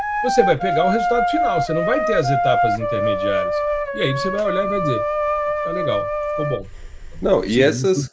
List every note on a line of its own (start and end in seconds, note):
0.00 0.26 G#5
0.26 0.53 G5
0.59 1.66 F5
1.66 2.21 D#5
2.22 2.77 F5
2.79 3.85 D5
3.85 4.40 C#5
4.43 6.63 D5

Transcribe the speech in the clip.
você vai pegar o resultado final. Você não vai ter as etapas intermediárias. E aí você vai olhar e vai dizer: tá legal, ficou bom. Não, e sim, essas.